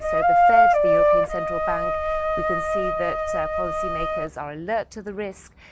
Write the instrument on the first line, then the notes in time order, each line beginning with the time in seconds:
flute
0.00 D#5
0.22 F5
0.73 D5
1.28 D#5